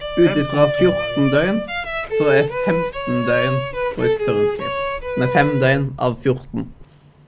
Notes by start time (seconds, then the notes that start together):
0.00 D5
1.67 F5
1.85 E5
2.10 A4
2.50 B4
2.92 C#5
3.73 B4
3.99 A4
4.19 G#4
4.58 C#5
5.01 B4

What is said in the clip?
Ut ifra 5,2 14 døgn, så er 15 døgn brukt til Runescape. Med 5 døgn av 14.